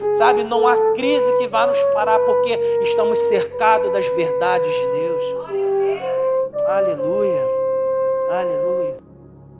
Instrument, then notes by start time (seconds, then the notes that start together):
horn
0.00 G#4
0.51 A4
0.98 B4
1.51 C#5
2.00 B4
2.49 A#4
3.50 B4
5.48 G4
6.00 C5
6.52 D5
6.97 C5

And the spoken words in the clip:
Sabe, não há crise que vá nos parar porque estamos cercados das verdades de Deus. Aleluia. Aleluia.